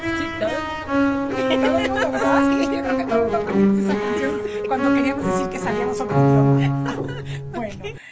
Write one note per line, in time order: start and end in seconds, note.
0.00 0.43 E4
0.46 0.87 D#4
0.87 1.30 C#4
1.32 2.19 C4
2.19 2.83 C#4
2.83 3.04 C4
3.09 3.27 A#3
3.27 3.48 G#3
3.51 3.91 G3
3.91 4.77 G#3
4.77 5.20 C#4
5.22 5.66 F#3
5.67 6.10 G#3
6.11 6.98 C#3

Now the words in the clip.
Sí, todo el mundo me dice así. Todo el mundo, ¿verdad? Es que yo creo que todo el mundo aprendimos esa canción cuando queríamos decir que sabíamos otro idioma. bueno,